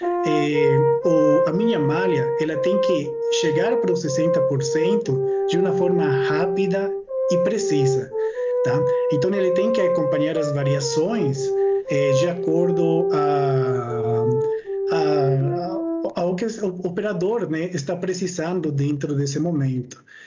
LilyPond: \new Staff \with { instrumentName = "horn" } { \time 4/4 \tempo 4 = 119 f'4 ais'4 c''4 ais'4~ | ais'4 c''4 ais'2 | c''4 ais'4 g'2~ | g'2 c''4 g'4 |
a'8 b'2 c''4.~ | c''8 d''8 c''8 ais'8 gis'8 g'4 c''8~ | c''8 g'2. a'8~ | a'4 g'4. f'8 e'4 | }